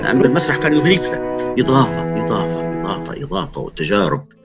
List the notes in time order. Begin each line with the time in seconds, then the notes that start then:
0.00 D#3 F#4 B4
0.77 B2 D#4
1.57 E3 B3 E4 G#4